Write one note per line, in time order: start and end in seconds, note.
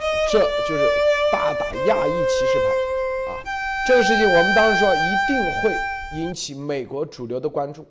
0.00 0.28 D#5
0.28 1.73 D5
1.73 3.44 C5
3.44 6.32 G5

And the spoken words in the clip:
这就是大打亚裔歧视牌啊！这个事情我们当时说一定会。引起美国主流的关注。